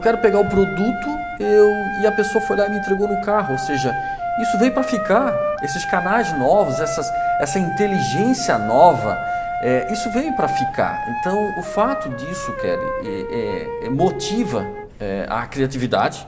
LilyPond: \new Staff \with { instrumentName = "flute" } { \time 4/4 \tempo 4 = 129 f''2. g''4~ | g''2~ g''8 f''8 g''4~ | g''4 f''4 dis''4 d''4 | g''2 e''4 f''4 |
g''2 f''2~ | f''2 g''4 gis''4~ | gis''4 dis''4 cis''4 c''4 | ais'2 gis'2 | }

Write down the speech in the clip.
quero pegar o produto eu, e a pessoa foi lá e me entregou no carro. Ou seja, isso veio para ficar. Esses canais novos, essas, essa inteligência nova, é, isso veio para ficar. Então, o fato disso, Kelly, é, é, motiva é, a criatividade